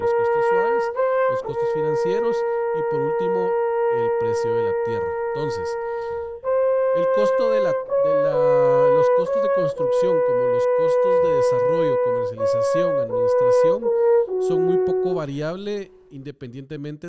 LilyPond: \new Staff \with { instrumentName = "horn" } { \time 4/4 \tempo 4 = 126 ais'2 c''4 ais'4~ | ais'1~ | ais'1~ | ais'4. c''2~ c''8~ |
c''8 cis''4 b'2 cis''8~ | cis''8 b'2.~ b'8~ | b'2 cis''4. b'8~ | b'4 ais'4 fis'2 | }